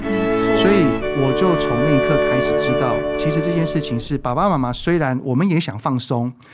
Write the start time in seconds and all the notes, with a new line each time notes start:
0.00 A2 C#4 A4 E5
1.00 D3 A3 F#4 D5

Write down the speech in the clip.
没错，所以我就从那一刻开始知道，其实这件事情是爸爸妈妈虽然我们也想放松，